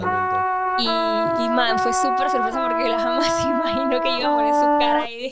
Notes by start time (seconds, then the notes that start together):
0.03 F#4
0.85 E4
1.68 F#4
2.52 E4
4.21 D4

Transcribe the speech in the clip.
Totalmente. Y, y man, fue súper sorpresa porque él jamás imaginó que iba a poner su cara ahí.